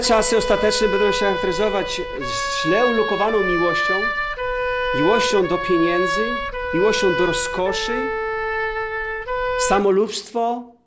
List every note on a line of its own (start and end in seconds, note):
0.02 2.20 B4
2.20 3.27 C#5
3.27 4.36 D5
4.36 5.42 B4
5.42 6.52 C#5
6.52 7.61 B4
7.65 9.26 A4
9.26 9.81 B4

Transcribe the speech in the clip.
czasy ostateczne będą się charakteryzować źle ulokowaną miłością, miłością do pieniędzy, miłością do rozkoszy, samolubstwo,